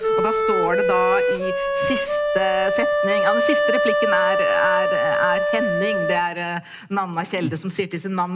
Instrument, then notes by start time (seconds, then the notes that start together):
clarinet
0.00 A4
0.69 B4
1.38 C#5
2.07 D5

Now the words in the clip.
Og da står det da i siste setning ja, Den siste replikken er, er, er Henning. Det er uh, Nanna Kjelde som sier til sin mann.